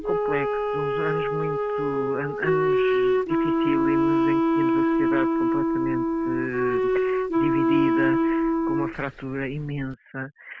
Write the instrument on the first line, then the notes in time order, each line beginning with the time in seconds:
clarinet
0.00 G#4
2.43 F#4
3.25 E4
6.49 F#4
7.29 E4